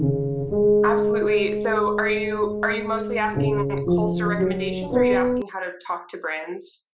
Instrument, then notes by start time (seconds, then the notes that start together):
tuba
0.00 C#3
0.51 G#3
3.36 C#3
3.86 F3
4.38 F#3
4.92 B3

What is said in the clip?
absolutely. So are you are you mostly asking holster recommendations or are you asking how to talk to brands?